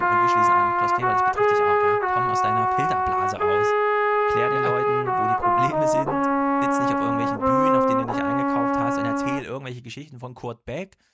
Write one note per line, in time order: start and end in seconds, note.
0.00 1.01 F4
1.01 1.35 F#4
1.35 2.01 G#4
2.01 3.36 F#4
3.39 5.05 G#4
5.05 5.39 F#4
5.41 5.71 F4
5.71 6.05 D#4
6.10 7.39 C#4
7.39 8.06 C4
8.11 9.42 C#4